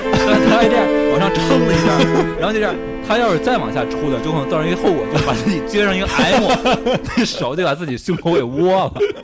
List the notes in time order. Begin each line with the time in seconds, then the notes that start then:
0.00 A3 C4 A4 C5
0.30 E4
0.60 D4 A4
1.16 E3 E4 B4
1.79 G#4
2.33 A3 C4 E4 A4